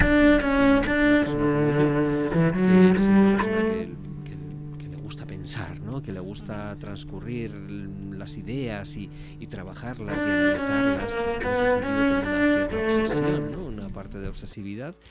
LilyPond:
\new Staff \with { instrumentName = "cello" } { \time 4/4 \tempo 4 = 142 d'4 cis'4 d'4 d4~ | d4. e8 fis4 g4 | a4 d2.~ | d1~ |
d1~ | d1 | d'4 cis'4 ais4 b4 | cis'4 d'4 a4 d4 | }